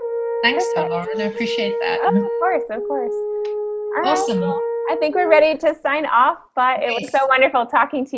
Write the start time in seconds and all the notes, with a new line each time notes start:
0.00 A#4
1.03 A4
1.34 A#4
2.73 G#4
4.09 A#4
5.11 G#4